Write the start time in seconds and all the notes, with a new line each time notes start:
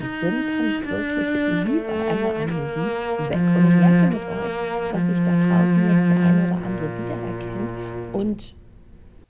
0.00 D#4
0.84 D4
1.66 A3
2.49 A#3
3.33 F3
4.12 A#3
4.94 F3
6.58 A#2